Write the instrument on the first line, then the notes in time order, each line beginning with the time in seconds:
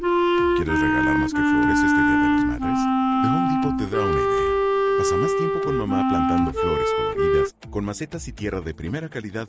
clarinet
0.00 F4
0.64 D#4
1.30 D4
2.57 C4
3.90 G4
5.85 C4
6.53 A4
7.15 G4